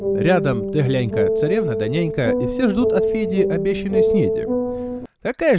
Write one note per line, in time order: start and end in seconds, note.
0.00 1.10 G3
1.10 2.21 A3
2.24 2.79 B3
2.80 3.34 A3
3.34 3.89 G3
3.91 4.46 A3
4.46 5.02 B3